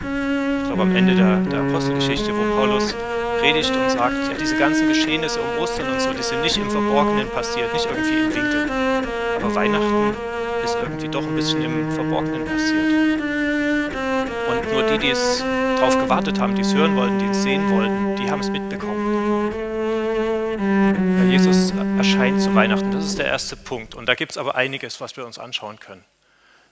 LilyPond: \new Staff \with { instrumentName = "cello" } { \time 4/4 \tempo 4 = 83 cis'4 fis4 cis4 gis4 | ais4 c'8 cis'8 dis'4 ais4 | c'8 ais8 gis4 ais4 dis'8 d'8 | c'8 ais8 gis4 ais4 dis4~ |
dis4~ dis16 dis'4 d'4 c'8 ais16~ | ais16 a8 b8 c'4 g4.~ g16~ | g2 gis4 a4~ | a8 g8 fis4 g2 | }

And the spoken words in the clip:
glaube am Ende der, der, Apostelgeschichte, wo Paulus predigt und sagt, ja, diese ganzen Geschehnisse um Ostern und so, die sind nicht im Verborgenen passiert, nicht irgendwie im Winkel. Aber Weihnachten ist irgendwie doch ein bisschen im Verborgenen passiert. Und nur die, die es darauf gewartet haben, die es hören wollten, die es sehen wollten, die haben es mitbekommen. Ja, Jesus erscheint zu Weihnachten, das ist der erste Punkt. Und da gibt es aber einiges, was wir uns anschauen können.